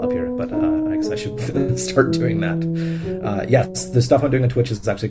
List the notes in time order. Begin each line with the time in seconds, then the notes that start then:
0.00 B3
0.53 D#4
1.02 G#3
1.53 F#3
2.03 E3
3.03 F#3